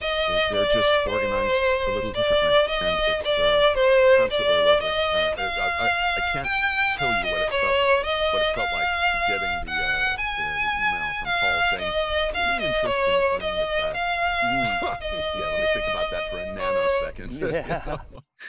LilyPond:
\new Staff \with { instrumentName = "violin" } { \time 4/4 \tempo 4 = 112 dis''4 d''4 c''2 | d''4 dis''4 d''4 c''4 | d''4 dis''4 f''2 | g''4 f''8 dis''8 cis''4 dis''4 |
f''2 fis''4 gis''4~ | gis''4 f''4 dis''4 f''8 dis''8 | cis''4 dis''4 f''2 | dis''2. cis''4 | }